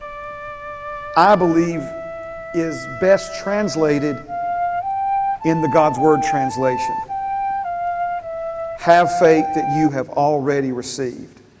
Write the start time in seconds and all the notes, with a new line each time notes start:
0.00 D5
1.70 E5
4.26 F5
4.80 G5
5.39 A5
5.96 G5
6.48 A5
7.08 G5
7.64 F5
8.21 E5
8.80 F5
9.34 G5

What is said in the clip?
I believe, is best translated in the God's Word translation. Have faith that you have already received